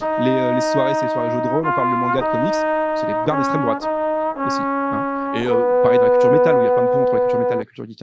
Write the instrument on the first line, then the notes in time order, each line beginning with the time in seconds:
trombone
0.00 D#4
1.63 F4
2.20 D#4
3.30 C#4
3.81 D#4
4.35 C#4
5.45 B3